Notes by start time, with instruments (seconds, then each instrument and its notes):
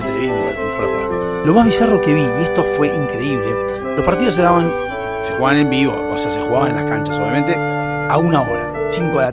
0.00 tuba C4, trombone E4, horn G4, trumpet E5
0.25 tuba B3, trombone D4
0.53 tuba A3, trombone C4, horn A4
0.80 tuba G3
1.08 tuba F3, trumpet D5
1.60 tuba G3, trombone B3, horn G4
3.25 trombone G4, horn B4
3.80 tuba C4, horn C5, trumpet E5
4.08 tuba D4, trumpet F#5
4.34 tuba E4, horn B4, trumpet G5
4.62 tuba B3
4.88 tuba C#4, trombone E4, horn A4
5.41 tuba D4, trombone D4, trumpet F#5
6.54 tuba D3
7.09 trumpet F5
8.14 tuba F3, trumpet D5
8.44 tuba A#3, horn F4
8.73 tuba A3, horn A#4, trumpet E5
9.00 tuba E3, trumpet G5